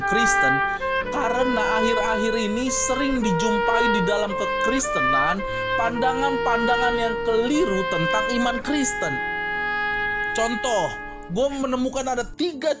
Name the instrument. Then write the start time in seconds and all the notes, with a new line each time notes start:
oboe
0.00 G4
0.79 C5
1.04 B4
2.66 C5
3.20 A#4
4.28 C5
4.82 D5
5.37 C5
5.93 A#4
7.53 C5
8.64 G#4